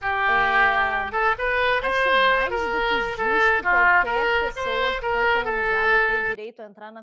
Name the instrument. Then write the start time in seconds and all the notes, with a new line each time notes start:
oboe
0.01 G4
1.12 A4
1.38 B4
1.82 C5
2.50 A#4
3.17 A4
3.63 F4
4.05 A#4
4.56 C5
5.02 A#4
5.44 A4